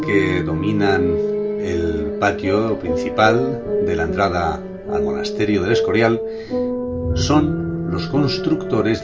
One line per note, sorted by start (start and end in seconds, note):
0.00 0.81 D#3
0.81 2.42 G#3
2.42 2.83 C#4
2.85 3.23 B3
3.23 3.64 A#3
3.66 4.05 G#3
4.05 4.86 F#3
4.86 5.66 G#3
5.66 6.48 A3
6.50 7.28 B3
7.28 8.09 E3
8.13 8.92 F#3